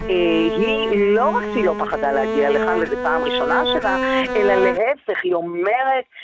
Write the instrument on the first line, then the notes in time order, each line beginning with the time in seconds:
cello
0.00 A3
0.95 G#3
1.90 A3
2.87 B3
3.83 C4
4.26 B3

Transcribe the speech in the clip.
היא לא רק שהיא לא פחדה להגיע לכאן, וזו פעם ראשונה שלה, אלא להפך, היא אומרת